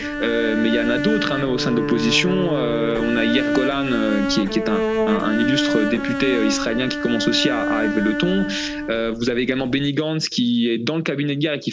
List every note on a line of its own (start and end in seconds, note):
0.00 1.47 D4
1.47 2.95 D3
2.98 3.72 D4
3.72 4.46 C#4
4.47 5.20 A3
5.20 5.94 D4
5.95 6.67 C#4
6.67 8.89 D4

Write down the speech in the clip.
mais il y en a d'autres hein, même au sein de l'opposition on a Yair Golan qui qui est un un, illustre député euh, israélien qui commence aussi à, élever le ton. Euh, vous avez également Benny Gantz qui est dans le cabinet de guerre et qui